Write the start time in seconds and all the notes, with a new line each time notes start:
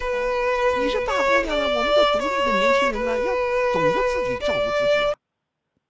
0.00 B4
1.07 C#5
1.49 D5
2.19 C#5
2.93 B4
4.40 D5